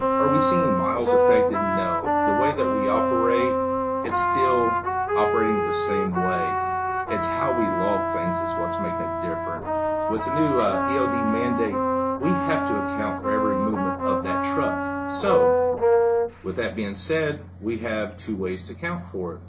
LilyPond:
\new Staff \with { instrumentName = "trombone" } { \time 4/4 \tempo 4 = 118 c'2 b4 e'4 | d'4 c'2. | f'4. fis'8 gis'2 | fis'2 e'2~ |
e'2. dis'4 | e'4 cis'2 c'4 | cis'2 c'4 cis'8 c'8 | cis'2 b4 ais4 | }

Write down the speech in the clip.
Are we seeing miles affected? No. The way that we operate, it's still operating the same way. It's how we log things is what's making it different. With the new uh, ELD mandate, we have to account for every movement of that truck. So with that being said, we have two ways to account for it.